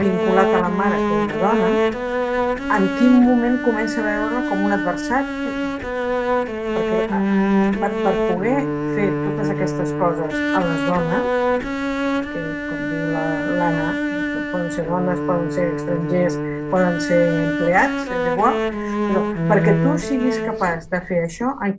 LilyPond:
\new Staff \with { instrumentName = "cello" } { \time 4/4 \tempo 4 = 93 a4 gis4 a4 b4 | cis'4 d'2. | cis'4 b4 a4 g4 | a4 d2. |
d'8 cis'8 b4 cis'4 d'4~ | d'2. d4~ | d2 d'4. cis'8 | b8 a8 gis4 e4 a4 | }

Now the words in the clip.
vinculat a la mare, que és una dona, en quin moment comença a veure com un adversari? Perquè per, per poder fer totes aquestes coses a les dones, que, com diu l'Anna, poden ser dones, poden ser estrangers, poden ser empleats, és igual, però perquè tu siguis capaç de fer això, en